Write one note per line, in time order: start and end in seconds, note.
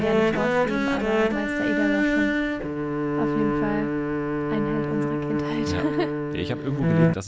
0.00 0.32 A3
0.36 0.68 B3
0.68 1.00 C#4
1.00 1.30 A3
1.30 2.60 D4
2.63 6.81 D3
6.81 7.13 E3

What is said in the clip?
ja eine Chance geben, aber Meister Eder war schon auf jeden Fall ein Held unserer Kindheit. Ja. Ich habe irgendwo gelesen, dass